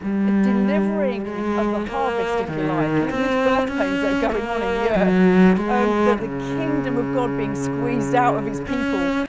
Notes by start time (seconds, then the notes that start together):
0.02 G3
1.25 G#3
1.87 A#3
2.47 D#3
3.09 C4
3.67 C#4
4.32 A#3
4.95 F#3
5.56 G#3
6.19 C#3
8.67 C#4